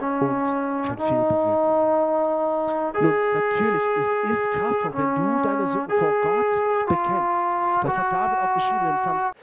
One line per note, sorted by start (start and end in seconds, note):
0.00 0.97 C#4
0.97 2.94 D#4
2.94 4.90 G#4
4.91 5.89 C#4
5.89 6.87 G#4
6.87 7.85 F4
7.87 9.33 F#4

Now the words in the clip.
und kann viel bewirken. Nun, natürlich, es ist kraftvoll, wenn du deine Sünden vor Gott bekennst. Das hat David auch geschrieben im Psalm